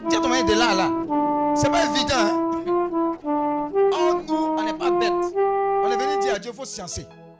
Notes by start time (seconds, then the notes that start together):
0.00 E4
1.05 D4
2.11 E4
2.62 F4
2.89 E4
3.21 D4
3.71 G4
3.94 F4
4.24 D#4
4.77 F4
5.31 G4